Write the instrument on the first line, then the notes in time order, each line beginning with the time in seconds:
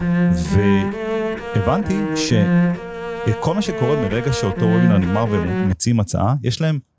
cello
0.00 F3
0.47 G3
0.92 A3
1.38 A#3
1.83 D#3
2.30 F3
2.75 A#3
3.65 A3
4.13 A#3
4.56 F3
5.04 A#3
5.26 G#3
5.46 F#3